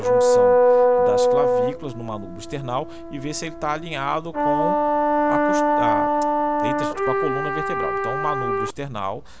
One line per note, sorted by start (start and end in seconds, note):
0.00 1.73 B3
1.73 4.34 E4
4.34 6.94 D4
6.95 8.69 G4